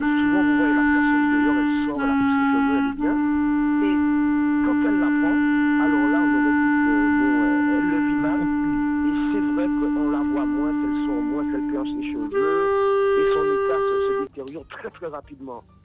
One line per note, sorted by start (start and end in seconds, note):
0.00 1.95 D4
1.95 2.93 C#4
2.96 12.30 D4
12.31 14.27 G4